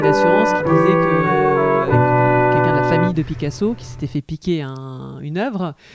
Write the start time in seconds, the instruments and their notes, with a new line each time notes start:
0.00 tuba G3, trombone D4, horn B4, trumpet B4
0.30 tuba F#3
0.65 tuba E3, trombone G4, trumpet C#5
1.24 tuba F#3, trombone F#4, horn A#4
1.56 trombone E4
1.86 tuba B2, trombone D4, horn F#4, trumpet B4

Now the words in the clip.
d'assurance qui disait que avec quelqu'un de la famille de Picasso qui s'était fait piquer un- une œuvre,